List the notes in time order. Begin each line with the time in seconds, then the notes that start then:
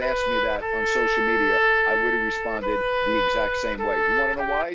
0.00 B4
0.61 A4
2.61 B4
3.78 A4
4.38 G4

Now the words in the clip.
asked me that on social media, I would have responded the exact same way. You want to know why,